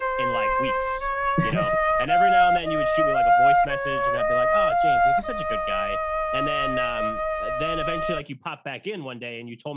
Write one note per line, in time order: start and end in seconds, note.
0.00 0.99 C5
0.99 1.52 C#5
1.53 2.06 D#5
2.07 2.59 F5
2.63 3.14 D#5
3.14 3.66 F5
3.68 4.17 C#5
4.17 4.69 D#5
4.69 5.21 F5
5.22 8.21 D#5